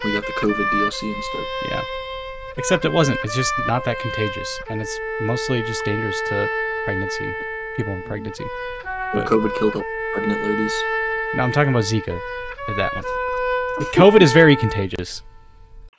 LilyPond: \new Staff \with { instrumentName = "oboe" } { \time 4/4 \tempo 4 = 129 b'8 c''8 d''4 c''2~ | c''4. b'8 c''4 d''4 | c''2 a'2~ | a'1~ |
a'2 b'4 fis'4 | b'4 a'2.~ | a'2 b'4 cis''4 | b'2 a'2 | }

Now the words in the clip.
We got the COVID DLC instead. Yeah. Except it wasn't. It's just not that contagious, and it's mostly just dangerous to pregnancy, people in pregnancy. But- COVID killed all pregnant ladies. No, I'm talking about Zika. That one. COVID is very contagious.